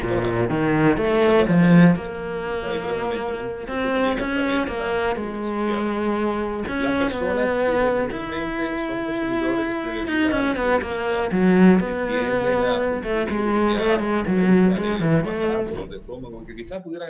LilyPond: \new Staff \with { instrumentName = "cello" } { \time 4/4 \tempo 4 = 122 ais,4 dis4 a4 f4 | ais2.~ ais8 c'8~ | c'8 cis'4 ais4 gis4.~ | gis4. cis'4 b4.~ |
b8 e'2.~ e'8~ | e'8 dis'8 cis'8 b8 ais4 fis4 | b2~ b8 a8 gis4 | a8 gis8 fis4 gis8 e8 a4 | }